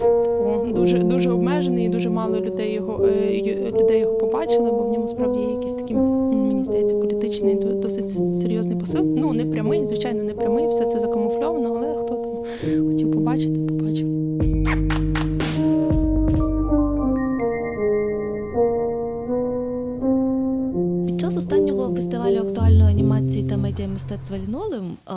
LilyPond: \new Staff \with { instrumentName = "tuba" } { \time 4/4 \tempo 4 = 81 ais4 f2 fis4 | g4 a4 ais4 b4 | c'4 gis4 g4 f4 | dis4 gis4 ais2~ |
ais4 dis2.~ | dis4 dis'4. d'8 c'8 ais8 | gis4 ais4 b4 c'4 | f4 g8 f8 g8 f,8 c4 | }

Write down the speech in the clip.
типу дуже дуже обмежений, і дуже мало людей його людей його побачили, бо в ньому справді є якийсь такий, мені здається, політичний, досить серйозний посил. Ну не прямий, звичайно, не прямий, все це закамуфльовано, але хто там хотів побачити, побачив. Під час останнього фестивалю актуальної анімації та медіа мистецтва Лінолеум,